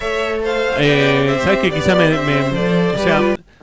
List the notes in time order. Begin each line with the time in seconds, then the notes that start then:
0.00 A3 A4 C#5 E5
0.43 C5 F5
0.83 B3 G4 D5 G5
1.25 C4 C5 E5
1.70 B3 D5
2.10 C4 C5 E5
2.50 F3 A4 D5
2.95 G3 G4 B4
3.15 F4